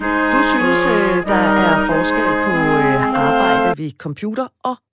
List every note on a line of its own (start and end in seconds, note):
0.00 0.59 G#3
0.00 0.61 D#4
0.00 1.26 G#4
0.00 0.58 C5
0.58 1.21 F3
0.58 1.24 F4
0.58 1.20 C#5
1.23 1.88 G3
1.23 2.50 D#4
1.23 1.90 A#4
1.23 1.85 D#5
1.88 3.13 G#3
1.88 3.12 G#4
1.88 2.49 C5
2.49 3.74 C4
2.49 3.11 G#4
3.11 3.74 A3
3.11 3.74 C5
3.11 3.74 F5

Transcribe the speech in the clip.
Du synes, øh, der er forskel på øh, arbejde ved computer og